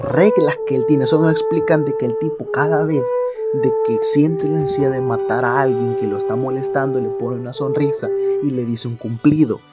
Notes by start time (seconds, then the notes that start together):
0.00 C#5
0.11 B4
0.55 A4
2.43 G#4
2.89 B4
3.34 A4
4.25 G4
7.55 A4
8.02 G4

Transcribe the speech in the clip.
reglas que él tiene, solo nos explican de que el tipo cada vez de que siente la ansiedad de matar a alguien que lo está molestando, le pone una sonrisa y le dice un cumplido.